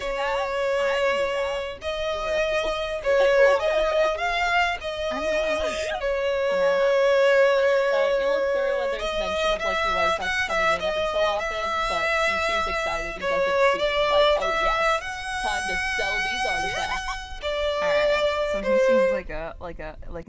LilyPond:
\new Staff \with { instrumentName = "violin" } { \time 4/4 \tempo 4 = 100 cis''2. dis''4~ | dis''4 cis''4 dis''4 f''4 | dis''2 cis''2~ | cis''2. dis''4 |
e''4 fis''8 e''8 dis''4 e''4~ | e''2 cis''4 d''4 | e''4 fis''2.~ | fis''4 d''2 c''4 | }